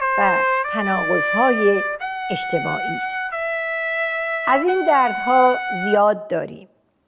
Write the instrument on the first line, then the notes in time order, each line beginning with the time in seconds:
trumpet
0.00 C5
0.64 D5
1.99 F#5
3.31 E5
4.67 F#5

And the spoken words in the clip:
و تناقضهای اجتماعی است. از این دردها زیاد داریم.